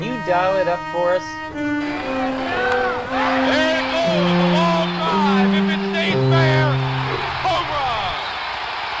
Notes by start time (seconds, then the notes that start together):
0.00 D#4
1.53 D4
2.01 C4
2.54 B3
3.05 C4
4.04 F3
5.09 G3
6.10 C3